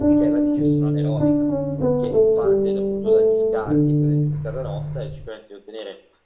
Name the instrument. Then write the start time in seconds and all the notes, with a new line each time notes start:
tuba
0.00 D4
0.57 D3
1.19 D4
1.48 C#4
1.80 B3
2.12 A3
2.43 G3
3.04 A3
3.67 D3